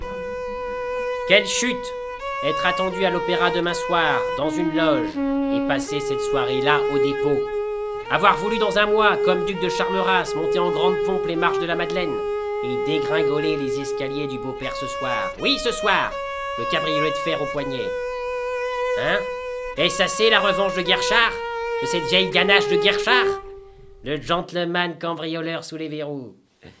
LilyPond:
\new Staff \with { instrumentName = "violin" } { \time 4/4 \tempo 4 = 82 b'2. cis''4 | ais'4 b'4 dis'4 cis'4 | gis'2. ais'4 | gis'4 ais'4 gis'4. g'8 |
gis'1 | cis''4 dis''4 cis''2 | b'2. cis''4~ | cis''8 b'8 ais'4. gis'4 g'8 | }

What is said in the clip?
Quelle chute Être attendu à l'opéra demain soir, dans une loge, et passer cette soirée-là au dépôt. Avoir voulu dans un mois, comme duc de Charmeras, monter en grande pompe les marches de la Madeleine, et dégringoler les escaliers du beau-père ce soir. Oui, ce soir Le cabriolet de fer au poignet. Hein? Ça c'est la revanche de Guerchard? De cette vieille ganache de Guerchard? Le gentleman cambrioleur sous les verrous.